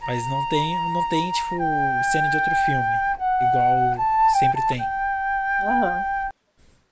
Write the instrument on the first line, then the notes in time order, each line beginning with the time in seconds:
flute
0.00 A#5
1.58 G5
3.16 F#5
3.97 A5
4.33 G5
4.54 A5
4.78 G5